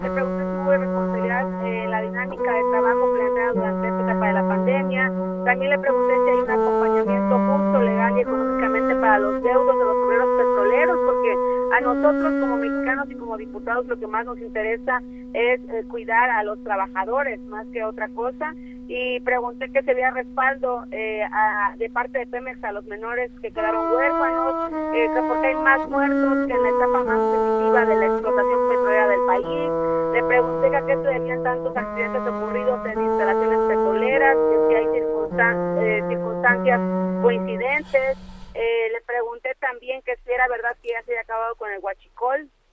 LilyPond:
\new Staff \with { instrumentName = "bassoon" } { \time 4/4 \tempo 4 = 51 fis2 b4 fis4~ | fis4 b8 a8 g4 c'4 | b2 cis'4 b4~ | b1~ |
b1 | e'4 dis'4 cis'8 b8 a4 | b4 e2 gis4 | a4 dis4 f4 fis4 | }